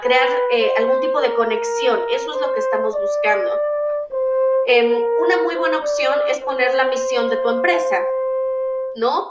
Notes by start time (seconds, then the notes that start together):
0.02 B4
0.58 C5
1.17 A#4
2.32 C5
2.93 D5
4.10 C5
4.67 A#4
5.52 C5
5.81 D5
6.40 C5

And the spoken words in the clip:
crear eh, algún tipo de conexión. Eso es lo que estamos buscando. Em, una muy buena opción es poner la misión de tu empresa, ¿no?